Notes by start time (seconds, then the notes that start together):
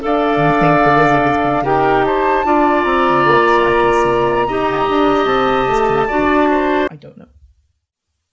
0.00 D4 A4 D5 F5
1.64 D#4 G4 A#4 G5
2.04 C5 A5
2.44 D4 F4 D5
2.84 C4 A#5
3.27 A#3
4.47 D#4 G4 D#5
4.89 D4
5.25 C4 A5
5.67 A3
6.07 D4 F#4 D5
6.51 C5